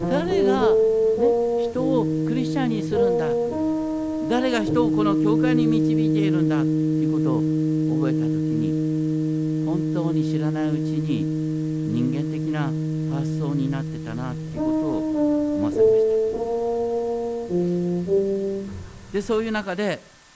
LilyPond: \new Staff \with { instrumentName = "tuba" } { \time 4/4 \tempo 4 = 103 f8 g8 a4 ais4 dis4~ | dis4 ais4 dis'2 | dis1~ | dis1~ |
dis1~ | dis1~ | dis4 dis'4 d'4 a4 | ais2 f4 g4 | }